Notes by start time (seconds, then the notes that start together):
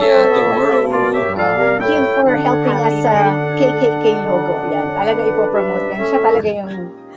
0.00 A3 A4 C#5 E5
0.91 A#3 F4 D5
1.13 G4 C#5 E5
1.35 F3 A4 D5 F5
1.55 G3 A#4
1.80 A3 E4 C#5 G5
2.24 D3 D4 A4 F#5
4.63 D4
4.86 C#4
5.08 B3 B4
5.31 A3
5.51 G3 E5
5.97 A3 C#4 A4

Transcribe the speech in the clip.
yeah, tomorrow. Wow. Thank you for helping Happy us sa KKK logo. Yan. Talaga ipopromote yan. Siya talaga yung